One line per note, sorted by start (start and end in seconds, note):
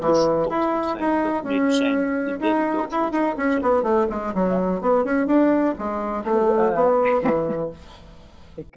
0.00 0.48 E3
0.49 0.97 E4
0.99 1.43 D#4
1.43 2.39 C#4
2.40 2.88 D#4
2.91 3.11 E4
3.11 3.35 D#4
3.36 3.60 C#4
3.62 3.82 B3
3.82 4.06 A3
4.09 4.33 G#3
4.34 4.81 F#3
4.81 5.04 B3
5.04 5.27 C#4
5.27 5.75 D4
5.78 6.24 G#3
6.24 6.72 A3
6.74 7.22 B3
7.22 7.70 E3